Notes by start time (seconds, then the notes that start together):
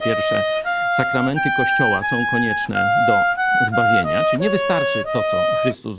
0.00 D#5
0.64 F5
1.34 G5
2.00 G#5
2.73 F5
3.36 F#5
3.71 F5
4.03 D#5
4.39 C#5
5.04 D#5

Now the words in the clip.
pierwsze sakramenty Kościoła są konieczne do zbawienia, czyli nie wystarczy to, co Chrystus